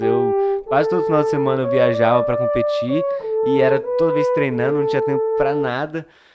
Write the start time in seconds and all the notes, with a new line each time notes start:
0.00 G4
0.66 A4
1.61 C#5
1.93 D5
2.88 C#5
3.21 A4
3.83 B4
4.47 A4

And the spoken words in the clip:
Eu quase todo final de semana eu viajava pra competir e era toda vez treinando, não tinha tempo pra nada.